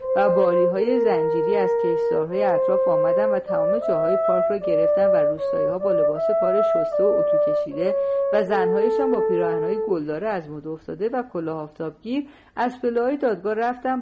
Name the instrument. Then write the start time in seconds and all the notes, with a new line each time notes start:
horn
0.00 C5
0.74 A#4
2.29 C5
3.46 D5
3.81 E5
4.60 D5
5.37 C#5
5.79 D5
6.15 E5
6.92 D5
7.70 C#5
8.47 A4